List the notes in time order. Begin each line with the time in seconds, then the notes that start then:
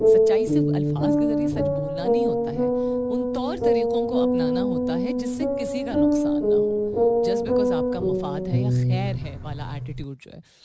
0.00 A3
0.46 D3
1.00 D4
1.55 C#4
2.04 A#3
2.56 B3
3.61 A#3
4.11 B3
5.40 C#4
5.93 D4
6.41 G#3
6.95 A#3
7.47 B3
8.00 F#3
8.51 B2